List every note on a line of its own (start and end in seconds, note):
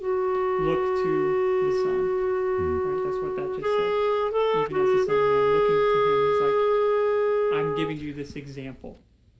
0.00 3.60 F#4
3.60 4.31 G#4
4.31 4.67 A4
4.70 5.06 F#4
5.06 7.95 G#4